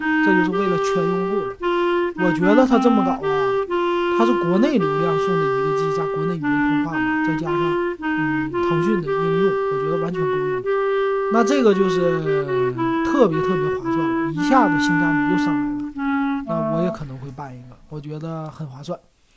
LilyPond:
\new Staff \with { instrumentName = "clarinet" } { \time 4/4 \tempo 4 = 113 dis'4 g'2 f'4 | dis'8 d'8 c'4 g'4 f'4~ | f'4 g'2. | d'4 dis'4 f'4 dis'4 |
f'4 g'2 fis'4 | g'2 fis'4 g'8 fis'8 | e'4 fis'4 e'4 d'4~ | d'2 cis'4 a4 | }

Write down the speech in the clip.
这就是为了圈用户的。我觉得他这么搞啊，它是国内流量送的一个 G 加国内语音通话嘛，再加上。嗯，腾讯的应用我觉得完全够用了，那这个就是特别特别划算了，一下子性价比又上来了。那我也可能会办一个，我觉得很划算，